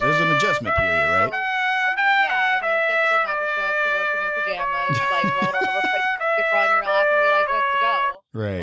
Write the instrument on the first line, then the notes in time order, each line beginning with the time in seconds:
trumpet
0.00 D5
0.65 E5
1.31 F#5
1.96 G5
2.28 F#5
2.62 E5
3.26 D5
4.57 C#5
5.53 F#5
6.19 E5
6.86 D5
7.46 C#5